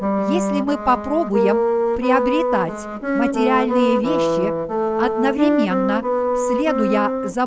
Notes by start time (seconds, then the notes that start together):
0.00 G3
0.65 G#3
1.32 A#3
2.01 B3
2.66 G#3
3.01 C#4
3.33 A3
3.67 B3
4.02 E3
4.68 A3
5.36 D4
5.68 C4
6.01 B3
6.65 C4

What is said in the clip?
если мы попробуем приобретать материальные вещи одновременно, следуя за